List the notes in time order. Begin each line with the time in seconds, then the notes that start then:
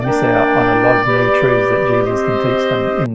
0.00 A#3 D4 D5 G5
1.04 B3 G4 D5
2.04 C4 C5 D#5